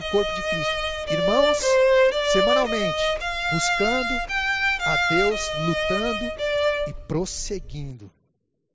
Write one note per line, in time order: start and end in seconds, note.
0.00 1.06 D#5
1.06 1.60 D5
1.61 2.11 C5
2.11 2.65 D5
2.65 3.18 D#5
3.20 4.26 F5
4.28 4.79 G5
4.79 5.30 F5
5.30 6.36 D#5
6.38 6.91 D5